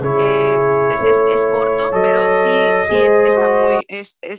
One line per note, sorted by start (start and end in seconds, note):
0.00 0.95 C#3
0.00 1.91 E4
0.00 0.96 G#4
0.00 1.93 C#5
0.98 1.92 A3
0.98 2.88 C#5
1.91 2.87 F#3
1.91 2.86 A4
1.91 3.81 D#5
2.88 3.81 G#3
2.88 3.35 G#4
2.88 3.81 C5
3.35 3.81 F#4